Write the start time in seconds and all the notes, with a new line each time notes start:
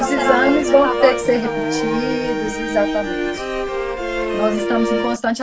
0.00 A3 F4 C5 F5
0.63 A#3 A#4 D5
1.23 D#3 D#4 G5
2.47 D#4
3.04 D4 F4
3.35 C4 G4 D#5
3.66 A#3 C5
3.96 A3 F4 F5
4.29 D#5
4.56 A#3 A#4 D5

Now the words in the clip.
os exames vão ter que ser repetidos, exatamente. Nós estamos em constante